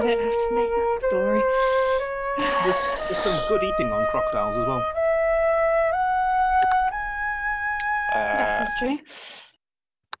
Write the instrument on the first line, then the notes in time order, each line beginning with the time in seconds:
flute
0.00 A#4
1.01 C5
1.99 C#5
2.97 D#5
4.94 E5
5.92 F#5
6.90 G#5